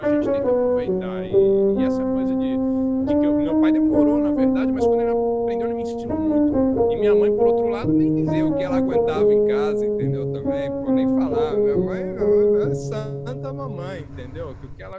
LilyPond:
\new Staff \with { instrumentName = "tuba" } { \time 4/4 \tempo 4 = 138 d'8 cis'8 b4 fis4 g4 | c'2. d'4 | dis'4 d'4 c'4 ais4~ | ais2 dis'8 d'8 c'8 ais8 |
gis4 ais4 dis4 dis'8 cis'8 | c'8 ais8 gis2 cis4 | cis'4 c'4 ais8 gis8 fis4 | gis4 cis2. | }